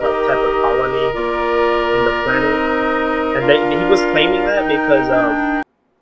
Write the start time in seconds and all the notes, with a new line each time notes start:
0.00 D#3 G4 A#4 D#5
1.13 A#3 F4 D5
2.24 C4 D#4 D#5
3.39 D4 F4 F5
4.53 D#4 G5
5.08 D4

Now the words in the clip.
of like type of colony in the planet and they he was claiming that because um